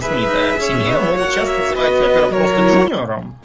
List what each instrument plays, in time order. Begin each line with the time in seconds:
0.00 cello E4, viola G#4, violin B4 E5
0.26 cello D#4
0.58 cello C#4, violin C#5
0.84 cello B3
1.16 cello A#3, viola F#4, violin F#5
1.46 violin E5
1.74 cello B3, violin B4 D#5
2.29 cello F#3, violin A#4 C#5
2.56 viola E4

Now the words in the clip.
Смита в семье угу. могут часто называть, во-первых, просто Джуниором,